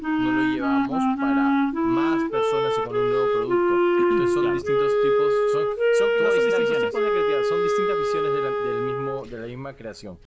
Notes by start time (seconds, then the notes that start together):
0.00 D#4
0.58 C#4
0.89 C4
1.15 C#4
1.72 E4
2.29 A4
2.90 G#4
3.47 F4
4.63 G#4
5.76 A#4
6.92 G#4